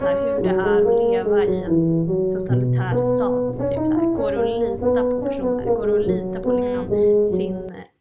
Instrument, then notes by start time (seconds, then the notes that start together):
tuba
0.00 C#4
0.42 F#3
0.63 G#3
0.84 A#3
1.23 G#3
1.46 F#3
1.67 E3
2.07 F#3
2.48 B2
2.91 B3
3.59 C#4
3.76 D#4
3.95 E4
4.17 C#4
4.36 A#3
4.81 B3
5.21 C#4
5.41 B3
5.66 A#3
5.81 G#3
6.06 F#3
6.44 B3
6.90 G#3
7.30 F#3